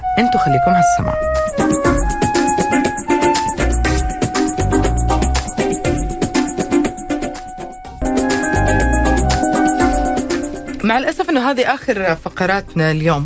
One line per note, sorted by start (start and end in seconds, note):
0.00 0.49 F#5
0.49 0.99 F5
1.01 1.51 D#5
1.51 2.00 C#5
2.00 3.01 G#5
3.05 3.54 A5
3.54 8.20 F#5
8.20 9.21 G#5
9.22 10.22 F#5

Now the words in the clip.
أنتوا خليكم على السماع. مع الأسف أنه هذه آخر فقراتنا اليوم.